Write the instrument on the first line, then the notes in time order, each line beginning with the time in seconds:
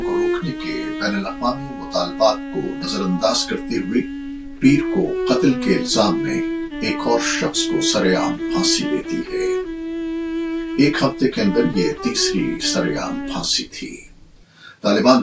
viola
0.00 F4
0.40 D#4
1.25 C#4
4.62 E4
5.05 F#4
5.47 B3
5.90 E4
6.70 D4
7.55 E4
7.96 D4
8.39 E4
8.80 D4
9.04 E4
9.26 F#4
9.64 E4
11.36 D4
11.73 A4
11.97 G4
12.16 F#4
12.39 E4
12.60 D4
13.02 C#4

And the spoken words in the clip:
کو روکنے کے بین الاقوامی مطالبات کو نظر انداز کرتے ہوئے پیر کو قتل کے الزام میں ایک اور شخص کو سر عام پھانسی دے دی ہے۔ ایک ہفتے کے اندر یہ تیسری سر عام پھانسی تھی۔ طالبان